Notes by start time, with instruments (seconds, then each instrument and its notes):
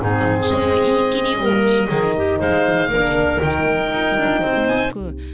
0.00 double bass G#2, horn C4, clarinet D#4, oboe G#4
0.39 clarinet G#4
0.49 double bass G#3, oboe D#5
1.38 double bass G3, horn A#3, clarinet A#4
1.88 double bass D#3, horn D#4, clarinet G#4
2.16 clarinet G4
2.39 double bass G#3, clarinet C5, oboe F5
2.88 double bass A#3, horn D4, clarinet A#4
3.41 double bass D#3, horn D#4, oboe G5
3.91 double bass D#4
4.17 double bass D4
4.41 double bass C4, clarinet C5
4.67 oboe G#5